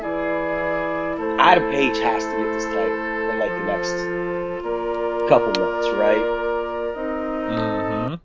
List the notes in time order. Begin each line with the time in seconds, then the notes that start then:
0.00 E3 E4 G#4 D5
1.17 A3 A4 C5
3.46 F3 F4
4.62 A#3 A#4 D5
6.93 C4 D#4 D#5
7.55 A4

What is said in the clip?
Adam Page has to get this title in like the next couple months, right? Mm-hmm.